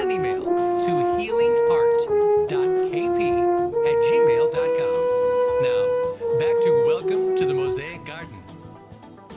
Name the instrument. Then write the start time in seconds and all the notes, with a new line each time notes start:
horn
0.00 F#4
0.45 F4
1.28 A#4
2.07 G#4
2.50 F#4
2.90 F4
3.72 A#4
4.52 B4
6.20 A#4
7.00 F#4